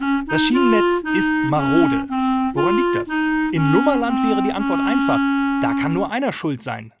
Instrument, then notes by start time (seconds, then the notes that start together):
clarinet
0.00 C#4
0.26 D#4
0.52 F4
1.02 D#4
1.54 C#4
2.08 C4
2.54 F4
3.06 D#4
3.53 C#4
4.04 C4
4.55 C#4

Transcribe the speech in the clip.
Das Schienennetz ist marode. Woran liegt das? In Lummerland wäre die Antwort einfach. Da kann nur einer schuld sein.